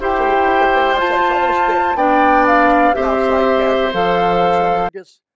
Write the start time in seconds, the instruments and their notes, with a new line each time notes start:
0.00 bassoon E4, clarinet G4, oboe C5, flute G5
0.94 bassoon F4, clarinet F4, flute A5
1.94 bassoon B3, clarinet D4, oboe D5, flute G5
2.47 flute F5
2.93 bassoon C4, clarinet G4, oboe C5, flute E5
3.93 bassoon F3, clarinet A4, flute F5